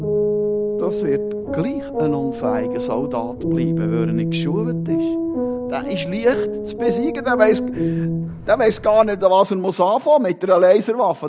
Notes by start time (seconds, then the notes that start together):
0.00 G#3
1.47 C#4
1.93 A#3
2.41 B3
3.42 E3
4.87 E4
5.34 B3
5.82 C#4
6.30 G#3
6.78 A#3
7.26 B3
7.76 E3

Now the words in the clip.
Das wird gleich ein unfähiger Soldat bleiben, weil er nicht geschult ist. Der ist leicht zu besiegen, der weiß, der weiß gar nicht, was er muss anfangen mit einer Laserwaffe.